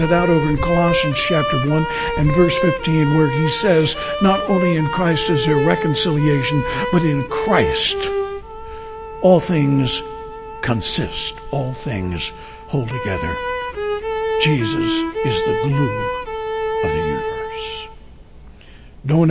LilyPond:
\new Staff \with { instrumentName = "violin" } { \time 4/4 \tempo 4 = 107 ais'4 c''4 d''4 ais'4 | c''4 ais'2 d''4 | c''8 ais'8 a'2 b'4~ | b'4 a'4 g'4 a'4~ |
a'1~ | a'2. b'4~ | b'8 gis'8 a'4 e'4 a'4 | b'4 a'2. | }